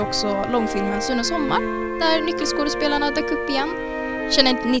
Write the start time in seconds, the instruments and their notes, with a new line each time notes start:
0.00 double bass C4, viola D#4, flute G4, trumpet C5
0.60 double bass A#3
1.19 double bass A3, viola F4, flute C5
2.39 double bass A#3, trumpet D5
3.02 flute A#4
3.59 double bass C4, viola D#4, trumpet D#5
4.18 flute A4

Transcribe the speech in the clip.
också långfilmen Sunes sommar där nyckelskådespelarna dök upp igen. Känner ni